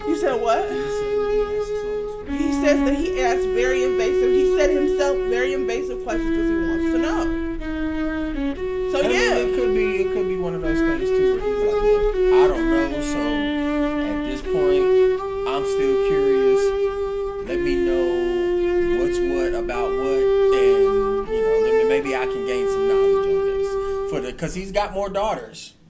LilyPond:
\new Staff \with { instrumentName = "viola" } { \time 4/4 \tempo 4 = 79 gis'2. cis'4 | fis'1 | e'2 dis'4 cis'16 fis'8.~ | fis'2 e'8 fis'8 gis'4 |
fis'8 e'8 d'2 fis'4 | g'2. f'4~ | f'2 g'2 | a'4 g'2. | }